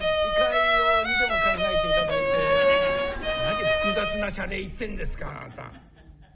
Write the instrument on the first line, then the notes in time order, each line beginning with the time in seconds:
violin
0.00 D#5
0.52 E5
1.04 F#5
1.29 E5
1.57 D#5
2.09 C#5
3.22 D#5